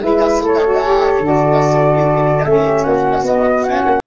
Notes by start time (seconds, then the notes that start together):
0.00 G#3 E4 B4 E5
0.41 A3 A4 C#5
0.63 F#4
0.83 G4
1.19 D3 F#4 D5
2.44 A3 C#4 E5
2.63 G4
2.82 A#3 F#4 F#5
3.22 B3 D#5
3.63 C#4 F#5
3.85 A#3